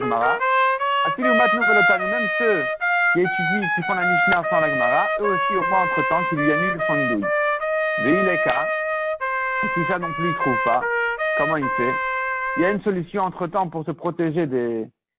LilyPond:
\new Staff \with { instrumentName = "trumpet" } { \time 4/4 \tempo 4 = 150 gis'8 ais'8 c''4 cis''4 dis''4 | f''4 dis''2 f''4 | fis''4 gis''8 fis''8 f''4 dis''4~ | dis''4 cis''4 c''2 |
d''4 dis''4 d''4 dis''4~ | dis''2. c''4~ | c''4 cis''4 c''4 ais'4 | dis''4 c''2. | }